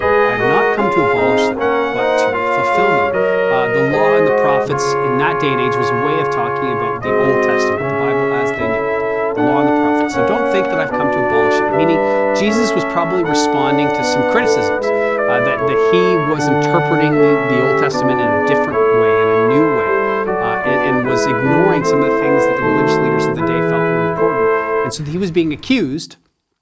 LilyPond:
<<
  \new Staff \with { instrumentName = "trumpet" } { \time 4/4 \tempo 4 = 77 dis''4 f''4 fis''4 f''4 | dis''2 cis''2~ | cis''4 dis''4 e''2 | fis''2 d''4 e''4~ |
e''4 fis''2 e''8 d''8 | cis''4 fis''4 e''4 d''4 | cis''4 c''4 d''4 b'4 | c''2 b'4 c''4 | }
  \new Staff \with { instrumentName = "horn" } { \time 4/4 b'8 ais'8 gis'4 ais'8 c''8 cis''4~ | cis''8. ais'16 c''4 gis'2~ | gis'4 fis'4 gis'4 a'4~ | a'4 cis''4 fis'4 b'4 |
a'2 b'2 | a'2~ a'8 g'8 fis'8 gis'8 | a'2~ a'8 fis'8 e'8 gis'8 | e'4 fis'4 gis'4 a'4 | }
  \new Staff \with { instrumentName = "trombone" } { \time 4/4 gis'8 fis'8 f'8 dis'8 cis'8 dis'8 f'4 | ais'4 gis'8 fis'8 f'2~ | f'4 c'4 cis'4 e'4 | d'4 cis'4 d'2 |
cis'4 d'2 e'4~ | e'4 d'4 cis'4 d'4 | e'2 fis'8 d'8 e'8 d'8 | c'8 b8 a4 e'2 | }
  \new Staff \with { instrumentName = "tuba" } { \time 4/4 gis4 cis'8 c'8 ais4. gis8 | fis4 gis4 cis2~ | cis4 gis4 cis4 cis'4 | d'4 ais4 b8 a8 g4 |
a4 d'8 cis'8 b8 a8 gis4 | a4 d4 a4 b4 | a4. g8 fis8 b8 gis8 e8 | a4 dis4 e4 a4 | }
>>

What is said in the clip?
I have not come to abolish them, but to fulfill them. Uh, the law and the prophets in that day and age was a way of talking about the Old Testament, the Bible as they knew it, the law and the prophets. So don't think that I've come to abolish it, meaning Jesus was probably responding to some criticisms uh, that, that he was interpreting the, the Old Testament in a different way, in a new way uh, and, and, was ignoring some of the things that the religious leaders of the day felt were important. And so he was being accused